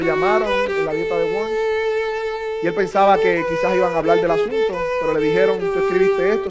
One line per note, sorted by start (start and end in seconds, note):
0.01 0.45 F#4
0.45 0.66 B4
0.66 0.89 G4
0.90 2.91 A4
2.92 3.13 G4
3.13 3.36 A4
3.36 4.03 B4
4.04 4.26 A4
4.27 4.50 G#4
4.50 4.72 A4
4.72 5.17 B4
5.17 5.59 A4
5.59 6.47 G4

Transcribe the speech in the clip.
llamaron en la dieta de Worms. Y él pensaba que quizás iban a hablar del asunto, pero le dijeron, tú escribiste esto,